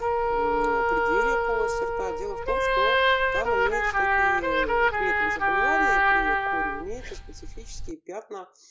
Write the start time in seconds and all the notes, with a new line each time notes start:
0.00 A#4
2.46 C5
3.44 A#4
3.71 G#4
3.93 G4
4.42 C5
4.67 A#4
4.91 G#4
5.39 G4